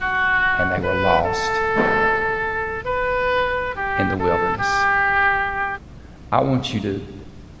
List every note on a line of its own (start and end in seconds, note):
0.00 0.79 F#4
0.82 1.23 B4
1.23 2.84 A4
2.84 3.75 B4
3.75 4.16 G4
4.18 4.57 A4
4.57 5.79 G4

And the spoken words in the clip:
And they were lost in the wilderness. I want you to